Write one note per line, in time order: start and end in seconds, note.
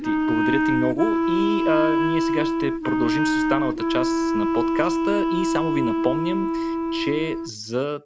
0.00 0.94 D#4
0.95 2.80 E4
2.80 3.74 D#4
3.75 7.50 E4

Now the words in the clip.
ти, благодаря ти много. И а, ние сега ще продължим с останалата част на подкаста. И само ви напомням, че за